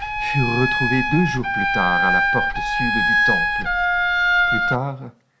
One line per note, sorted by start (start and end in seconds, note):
0.00 1.39 G#5
1.43 2.54 G5
2.54 3.65 G#5
3.65 4.76 F5